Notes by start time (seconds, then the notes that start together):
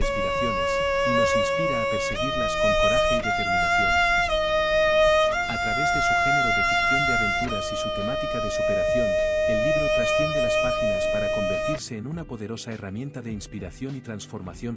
0.01 C#5
2.15 D#5
3.22 F5
4.29 D#5
5.32 F5
7.49 D#5